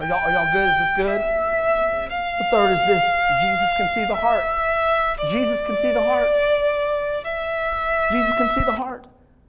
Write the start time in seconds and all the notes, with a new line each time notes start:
0.00 G5
1.06 E5
2.09 F5
4.13 E5
5.17 D5
7.24 E5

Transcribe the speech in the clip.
Are y'all, are y'all good? Is this good? Amen. The third is this Jesus can see the heart. Jesus can see the heart. Jesus can see the heart.